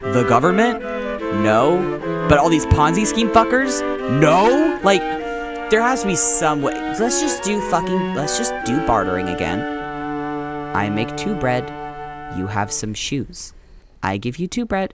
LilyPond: <<
  \new Staff \with { instrumentName = "flute" } { \time 4/4 \tempo 4 = 150 e''4 f''4 e''8 d''8 c''4 | b'8 c''16 d''16 c''4 a'4. b'8 | c''4 d''4 dis''4 gis''4 | g''4 f''2.~ |
f''8 fis''4 gis''4 ais''4.~ | ais''8 g''2 fis''4.~ | fis''1~ | fis''1 | }
  \new Staff \with { instrumentName = "clarinet" } { \time 4/4 g'4 a'4 b'4 a'4~ | a'4 gis'4 e'2 | a'4 g'2 f'4 | ais'1~ |
ais'4. cis''4. b'8 cis''8~ | cis''8 d''4 a'2~ a'8~ | a'1~ | a'1 | }
  \new Staff \with { instrumentName = "viola" } { \time 4/4 c'2 b4 e'4 | f'4 e'8 d'8 c'4. d'8 | e'4 d'4 c'4 f'4 | dis'4 d'2.~ |
d'8 dis'4 f'4 fis'4.~ | fis'4. e'4 d'4.~ | d'1~ | d'1 | }
  \new Staff \with { instrumentName = "cello" } { \time 4/4 c'8 b8 a4 gis4 a4 | d4 e4 a2~ | a4 b4 c'4 d'4 | dis'4 ais2.~ |
ais8 dis'4 cis'8 b8 ais8 gis8 fis8~ | fis8 b4 cis'4 d'4.~ | d'8 d2.~ d8~ | d1 | }
>>